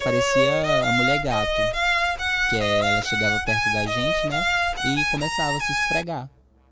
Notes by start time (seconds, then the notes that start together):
0.00 C#5
0.63 D#5
0.82 F5
1.30 D#5
1.73 F5
2.19 F#5
2.60 D#5
2.82 F5
3.04 F#5
3.46 G#5
3.86 D#5
4.31 F5
4.76 F#5
4.96 G#5
5.20 A#5
5.60 G#5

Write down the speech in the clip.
parecia a mulher gato, que é, ela chegava perto da gente, né, e começava a se esfregar.